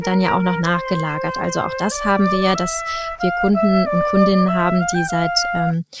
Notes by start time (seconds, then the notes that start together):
0.01 A#4
0.63 C5
1.91 D5
2.54 E5
3.18 F5
3.53 E5
3.85 D5
4.47 E5
4.79 F5
4.93 G5
5.08 F5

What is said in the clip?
dann ja auch noch nachgelagert. Also auch das haben wir ja, dass wir Kunden und Kundinnen haben, die seit ähm,